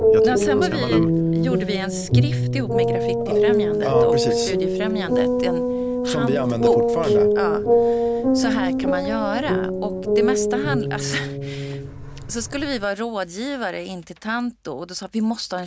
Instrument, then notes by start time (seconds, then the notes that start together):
tuba
0.00 A3
0.33 G#3
0.57 F#3
0.89 E3
1.48 F#3
2.11 B2
2.69 A#3
3.28 G#3
3.91 A#3
4.48 F#3
5.08 B3
6.61 A#3
7.03 G#3
7.65 A#3
8.23 C4
8.84 C#4
9.47 F#3
10.05 G#3
10.64 C#3